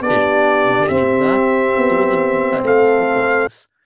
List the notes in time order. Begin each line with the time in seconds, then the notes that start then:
0.00 B3 D4 G4 D5
0.87 C4 E5
1.77 B3
2.62 A3 A4 F5